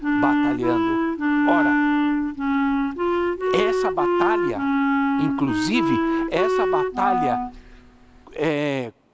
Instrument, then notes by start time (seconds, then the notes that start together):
clarinet
0.00 D4
0.59 E4
1.17 D4
2.35 C#4
2.95 F4
3.37 F#4
3.95 F4
4.54 C#4
5.43 D#4
5.71 E4
6.34 F#4
6.91 B3